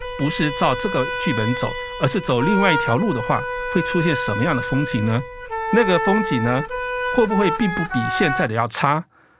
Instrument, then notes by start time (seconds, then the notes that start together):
oboe
0.00 B4
2.37 A#4
2.97 B4
5.49 A4
6.69 B4
7.29 A4
7.59 G#4
7.89 F#4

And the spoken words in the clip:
不是照这个剧本走，而是走另外一条路的话，会出现什么样的风景呢？那个风景呢，会不会并不比现在的要差？